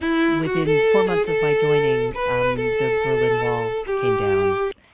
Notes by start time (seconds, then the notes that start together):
0.01 E4
0.45 F#4
0.65 A4
1.07 G#4
1.26 A4
2.14 B4
2.56 A4
3.86 G4